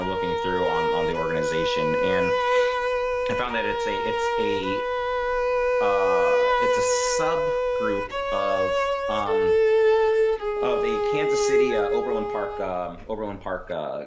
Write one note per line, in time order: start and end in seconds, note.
0.00 1.14 A#4
1.14 3.45 B4
3.48 4.63 A#4
4.63 8.09 B4
8.10 9.25 C#5
9.25 10.39 A4
10.39 12.70 G#4